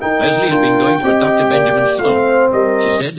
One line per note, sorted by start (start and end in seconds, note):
0.00 0.49 D#4
0.00 1.01 A#4
0.00 1.97 G5
0.49 0.99 D4
0.49 0.99 F4
1.02 1.50 C4
1.02 2.02 G4
1.02 1.51 D#5
1.50 1.99 A#3
1.50 2.01 D5
1.97 2.49 A3
1.97 3.01 C4
1.97 2.48 F5
2.04 2.53 C5
2.52 3.01 G3
2.52 3.01 A#4
2.52 3.01 D#5